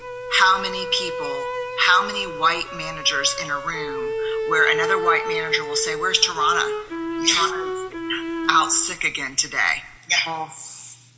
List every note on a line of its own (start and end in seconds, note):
0.00 2.63 B4
2.66 3.71 C#5
3.71 6.33 A4
6.33 6.86 G#4
6.90 7.38 E4
7.38 7.91 F#4
7.92 8.97 E4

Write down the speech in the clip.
How many people, how many white managers in a room where another white manager will say, "Where's Tarana? Yeah. Tarana's out sick again today." Yeah.